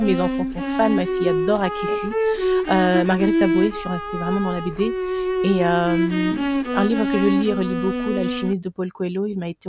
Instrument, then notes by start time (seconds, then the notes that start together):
viola
0.00 C4
0.57 C#4
1.03 F#4
1.61 G#4
2.11 A4
2.37 F#4
2.65 D#4
2.92 E4
3.06 F#4
3.19 E4
3.70 G#4
4.79 F#4
5.85 E4
6.10 D#4
6.36 C#4
6.64 B3
6.90 C#4
7.45 B3